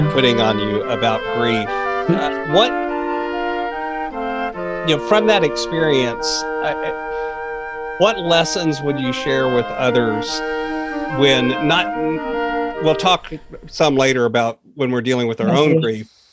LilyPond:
<<
  \new Staff \with { instrumentName = "flute" } { \time 4/4 \tempo 4 = 146 d''2 e''4 f''4 | g''8 f''8 e''4 f''4 a''4 | f''4 g''4 f''4 dis''4 | d''2. g''4~ |
g''1~ | g''2. f''4~ | f''4 g''2. | f''4. dis''8 f''4 dis''4 | }
  \new Staff \with { instrumentName = "oboe" } { \time 4/4 b'2 c''2 | d''4 a'2 ais'4~ | ais'2 c''4 a'4 | ais'1~ |
ais'1~ | ais'2 c''2 | ais'2. c''4~ | c''4 ais'2. | }
  \new Staff \with { instrumentName = "clarinet" } { \time 4/4 g'2. a'4 | g'2 f'2~ | f'4 dis'4 c'4 f'4~ | f'2. dis'4~ |
dis'1~ | dis'1 | d'4 dis'2.~ | dis'4. d'16 c'16 d'4 g'4 | }
  \new Staff \with { instrumentName = "bassoon" } { \time 4/4 g2 c'8 b8 a4 | b4 cis'4 d'2~ | d'4 dis'4 a4 f4 | ais2 ais,4 dis4~ |
dis1 | dis'4. d'8 c'8 ais8 gis4 | ais4 dis4 dis'8 d'8 c'8 ais8 | gis4 ais2 dis4 | }
>>